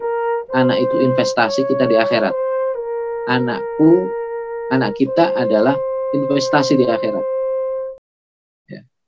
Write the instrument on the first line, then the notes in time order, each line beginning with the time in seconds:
horn
0.00 A#4
0.49 C5
1.37 C#5
2.29 C5
2.75 A#4
5.05 C5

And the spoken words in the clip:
anak itu investasi kita di akhirat anakku anak kita adalah investasi di akhirat ya.